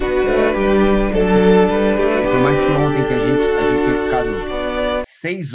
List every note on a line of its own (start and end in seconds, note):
0.00 0.26 B3
0.00 5.04 D4
0.00 0.54 F#4
0.00 1.12 B4
0.26 0.54 A3
0.54 1.11 G3
0.54 1.10 G4
1.12 1.68 F#3
1.12 1.68 A4
1.12 1.96 A4
1.69 1.97 G3
1.69 2.77 B4
1.96 2.23 A3
1.96 2.10 G4
2.13 2.24 F#4
2.23 2.51 B3
2.23 3.36 G4
2.53 2.81 C4
2.77 4.50 D4
2.77 4.45 A4
3.36 5.04 F#4
4.47 5.04 B3
4.47 5.03 D5